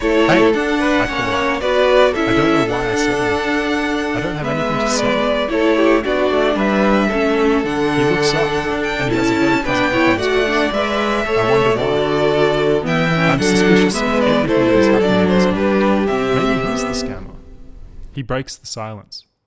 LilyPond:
<<
  \new Staff \with { instrumentName = "violin" } { \time 4/4 \tempo 4 = 112 cis''4 fis''2 d''4 | e''4 fis''2.~ | fis''16 e''4 d''4 cis''4 d''8.~ | d''16 e''2 fis''4.~ fis''16~ |
fis''8 g''8 a''4 g''4 fis''4 | e''2 d''2 | g''4 fis''4 e''8 d''8 c''4 | d''8 c''8 b'4 e''2 | }
  \new Staff \with { instrumentName = "violin" } { \time 4/4 a'4. b'8 cis''4 b'4 | a'1~ | a'16 b'2 a'8 g'8 fis'8.~ | fis'16 b'4 a'2~ a'8.~ |
a'2 b'8 cis''8 d''4~ | d''4 cis''4 a'2 | e''4 a'4 b'4 a'4~ | a'4 g'2. | }
  \new Staff \with { instrumentName = "viola" } { \time 4/4 e'4 d'4 cis'4 fis'4 | e'4 d'2.~ | d'16 b2 e'4 d'8.~ | d'4~ d'16 cis'4 d'4.~ d'16~ |
d'4 e'4 d'8 e'8 fis'8 d'8 | b'4 a'4 fis'2 | b8 cis'8 d'4 b4 e'4 | d'2 c'4 b4 | }
  \new Staff \with { instrumentName = "cello" } { \time 4/4 a4 d'4 ais4 b4 | cis'4 d'2.~ | d'16 gis2 a4 b8 a16~ | a16 g4 a4 d4.~ d16~ |
d16 d'8. cis'4 b4 a4 | gis4 a4 d2 | e4 fis4 gis4 a8 g8 | fis4 g4 c2 | }
>>